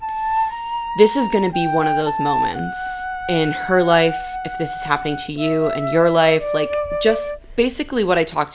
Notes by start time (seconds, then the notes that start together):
0.00 A5
0.49 A#5
1.52 G5
2.04 A5
2.52 F#5
5.37 E5
6.39 D5